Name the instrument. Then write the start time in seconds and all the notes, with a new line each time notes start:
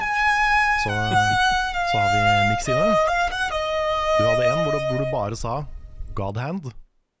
violin
0.00 G#5
0.88 F#5
1.73 F5
2.66 D#5
3.07 F5
3.30 F#5
3.51 D#5